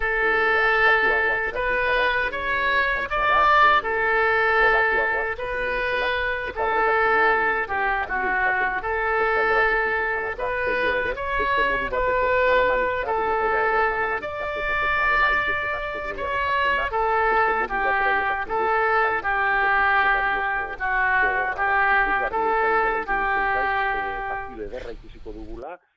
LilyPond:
\new Staff \with { instrumentName = "oboe" } { \time 4/4 \tempo 4 = 78 a'2 b'4 cis''4 | d''4 a'2 b'4~ | b'8 a'4. g'8 fis'4 a'8~ | a'4. b'4 cis''4 b'8~ |
b'4 a'4. d''4.~ | d''4 cis''4 a'4 g'4 | a'4 g'2 fis'4 | g'4 a'4 g'2 | }